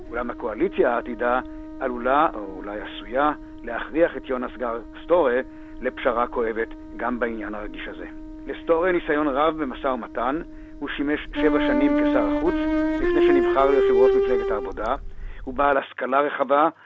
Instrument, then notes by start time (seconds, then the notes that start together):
viola
0.00 D#4
11.35 D4
12.45 D#4
13.02 F4
13.57 G4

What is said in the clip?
אולם הקואליציה העתידה עלולה, או אולי עשויה, להכריח את יונס גר סטורה לפשרה כואבת גם בעניין הרגיש הזה. לסטורה ניסיון רב במשא ומתן, הוא שימש שבע שנים כשר החוץ, לפני שנבחר ליושב ראש מפלגת העבודה. הוא בעל השכלה רחבה